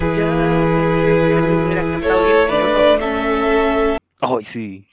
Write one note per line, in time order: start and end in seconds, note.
0.00 2.00 E3
0.00 2.50 E4
0.00 1.99 G#4
0.00 2.00 B4
2.00 3.98 A3
2.00 2.48 A4
2.00 2.49 C#5
2.48 3.00 D4
2.48 2.98 B4
2.48 2.99 D5
3.00 3.98 C#4
3.00 3.98 A4
3.00 3.98 E5